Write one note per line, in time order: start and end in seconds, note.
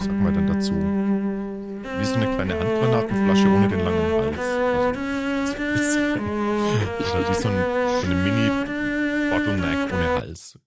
0.00 1.84 G3
1.84 2.45 C4
2.47 3.09 A3
3.10 3.70 G3
3.70 4.32 A3
4.36 4.94 B3
4.94 5.56 C#4
5.57 6.18 D4
6.18 6.80 G#3
6.83 7.42 A#3
7.42 8.04 B3
8.04 8.66 C#4
8.66 9.58 D4
9.58 9.89 C#4
9.90 10.20 B3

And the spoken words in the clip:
sagen wir denn dazu? Wie so eine kleine Handgranatenflasche ohne den langen Hals oder so, so ein bisschen. Oder wie so, ein, so eine Mini Bottleneck ohne Hals.